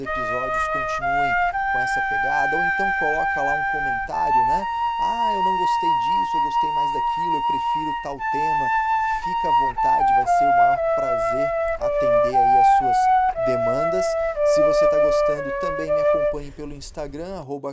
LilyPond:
\new Staff \with { instrumentName = "flute" } { \time 4/4 \tempo 4 = 117 dis''2 f''4 g''4~ | g''1 | a''4 ais''2.~ | ais''1 |
a''2 ais''4 a''8 g''8 | f''4 e''2 d''4 | g''4 fis''4 e''2 | d''2 cis''4 d''4 | }